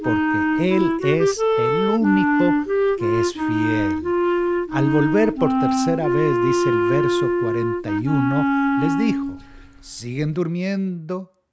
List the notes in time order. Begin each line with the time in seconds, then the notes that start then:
0.00 D#4
0.66 E4
0.99 F#4
1.17 G4
1.36 A4
2.00 D4
2.65 G4
2.98 F4
3.35 D#4
4.01 F4
4.67 D#4
5.34 C4
6.00 F4
7.83 D#4
8.02 C#4